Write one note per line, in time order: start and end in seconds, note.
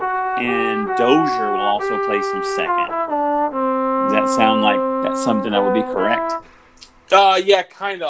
0.00 0.44 F#4
0.47 0.87 G4
0.87 1.75 F#4
1.79 2.66 G4
2.66 2.88 F4
2.89 3.08 E4
3.08 3.51 D4
3.51 5.49 C4
5.52 5.97 B3
5.97 6.42 E4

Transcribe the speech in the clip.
and Dozier will also play some second. Does that sound like that's something that would be correct? Uh, yeah, kind of.